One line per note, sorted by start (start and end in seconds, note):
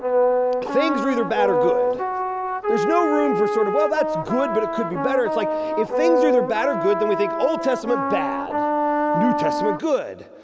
0.00 0.65 B3
0.67 1.33 C#4
1.34 1.98 B3
1.98 2.63 F#4
2.63 3.93 G#4
3.93 4.26 D#4
4.28 4.93 E4
4.93 5.23 C#4
5.23 5.88 D#4
5.90 6.53 B3
6.53 7.83 E4
7.84 8.49 C#4
8.51 9.80 D4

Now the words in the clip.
things are either bad or good. There's no room for sort of, well, that's good, but it could be better. It's like if things are either bad or good, then we think Old Testament bad, New Testament good,